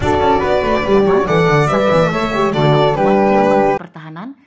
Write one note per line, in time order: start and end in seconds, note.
0.00 0.19 D4
0.00 0.86 F#4
0.00 0.39 A4
0.00 1.27 D5
0.19 0.40 C#4
0.39 0.62 B3
0.39 1.02 B4
0.62 0.83 A3
0.85 1.05 G3
0.85 1.26 G4
1.05 1.26 F#3
1.05 1.26 C#5
1.26 1.47 E3
1.26 1.68 A4
1.26 2.11 D5
1.26 1.67 F#5
1.47 1.67 D3
1.67 1.88 G3
1.67 2.11 B4
1.67 2.51 E5
1.89 2.10 E3
2.10 2.53 A3
2.10 2.32 A4
2.10 2.54 C#5
2.34 2.53 G4
2.53 2.94 D3
2.53 2.94 F#4
2.53 2.96 A4
2.53 2.95 D5
2.94 3.78 G3
2.94 3.78 D4
2.94 3.78 G4
2.94 3.78 B4